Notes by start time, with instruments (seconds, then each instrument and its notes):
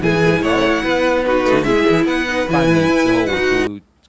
0.00 cello E3, viola E4, violin G#4 G#5
0.41 cello A3, violin C#5 F#5
0.84 cello B3, violin B4
1.24 viola D#4, violin F#4 B4
1.45 cello A3
1.62 cello G#3, viola E4, violin G#4 E5
1.88 cello E3
2.04 cello B3, violin B4 F#5
2.27 viola D#4
2.48 cello E3, viola E4, violin G#5
2.87 cello E4
3.25 viola F#4, violin F#5
3.32 cello D#4